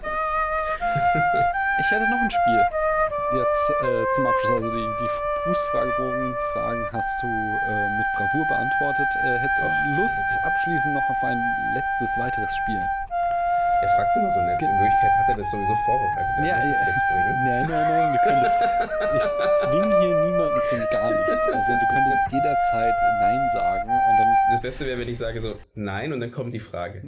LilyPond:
\new Staff \with { instrumentName = "flute" } { \time 4/4 \tempo 4 = 78 dis''4 f''4 g''4 f''8 dis''8 | d''4 c''4 d''2~ | d''4 g''2.~ | g''1~ |
g''4 f''2 g''4 | gis''4 g''2 f''4~ | f''8 dis''8 d''2 dis''4 | g''4 f''2 g''4 | }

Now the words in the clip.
ich hätte noch ein Spiel jetzt äh, zum Abschluss, also die, die Bruce-Fragebogen-Fragen hast du äh, mit Bravour beantwortet. Äh, hättest du oh, Lust abschließend noch auf ein letztes weiteres Spiel? Er fragt immer so nett. In Wirklichkeit hat er das sowieso vorbereitet. Er ja, muss es jetzt bringen. Nein, nein, nein. Du könntest, ich zwing hier niemanden zum gar nichts. Also du könntest jederzeit Nein sagen und dann. Das Beste wäre, wenn ich sage so Nein und dann kommt die Frage.